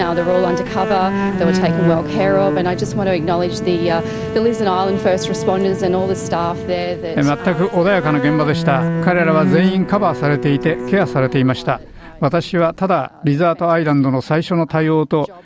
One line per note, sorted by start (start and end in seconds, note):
0.00 0.65 B3
0.68 1.00 A3
1.00 1.33 G3
1.33 1.65 F#3
1.65 1.98 E3
1.99 2.64 D3
2.65 7.20 A3
7.20 7.86 A#3
7.88 8.50 B3
8.50 9.15 E3
9.17 9.80 F#3
9.80 11.75 B2